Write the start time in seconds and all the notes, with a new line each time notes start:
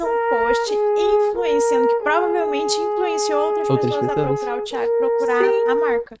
0.02 A#4
0.67 G#4
1.35 A#4
2.00 G#4
4.71 A#4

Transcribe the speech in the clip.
um post influenciando, que provavelmente influenciou outras, Outras pessoas, a pessoas. procurar o Thiago, procurar Sim. a marca.